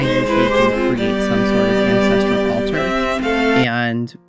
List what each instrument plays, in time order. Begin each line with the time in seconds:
0.00 cello G#3, viola D#4, violin C5
0.27 viola E4, violin B4
0.49 viola G4, violin C5
0.72 violin C4, viola F4
0.97 cello G3, viola B3, violin G4 D5
2.72 cello C4, viola C4, violin E5
3.21 cello A3, violin A4 F5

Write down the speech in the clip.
usually do create some sort of ancestral altar and